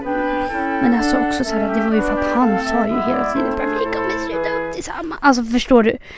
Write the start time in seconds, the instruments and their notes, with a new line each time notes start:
0.00 bassoon B3, clarinet D4, oboe B4, flute G5
0.48 bassoon C#4, clarinet E4, oboe A4
0.92 clarinet D4, bassoon D4, flute F#5
1.43 bassoon A3, clarinet C#4, flute E5
1.67 oboe G4
1.91 bassoon B3, clarinet D4, oboe F#4, flute D5
2.15 oboe G4
2.39 bassoon A3, clarinet C4, oboe A4, flute F5
2.64 flute E5
2.86 bassoon G#3, clarinet B3, oboe E4
3.12 flute D5
3.34 bassoon A3, clarinet C4, flute C5
3.57 clarinet D4, oboe G#4
3.80 bassoon A2, clarinet E4, oboe A4
4.29 bassoon E3, oboe G#4, flute B4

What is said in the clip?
men alltså också så här, det var ju för att han sa ju hela tiden bara vi kommer sluta upp tillsammans. Alltså förstår du?